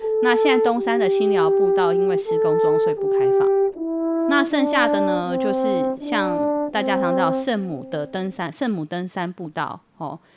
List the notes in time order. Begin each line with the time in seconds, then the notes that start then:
0.00 A4
0.75 G4
2.25 A4
2.97 G4
3.76 E4
4.49 D4
5.23 C4
6.00 D4
6.73 C4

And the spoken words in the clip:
那现在东山的新寮步道因为施工中，所以不开放。那剩下的呢，就是像大家常知道圣母的登山，圣母登山步道哦。